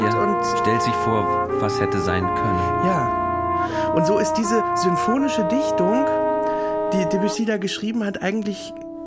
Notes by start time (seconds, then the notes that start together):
0.00 F4
1.48 G4
2.21 F4
3.70 D#4
4.43 F4
5.18 D#4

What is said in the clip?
ja, und stellt sich vor, was hätte sein können. Ja. Und so ist diese symphonische Dichtung, die Debussy da geschrieben hat, eigentlich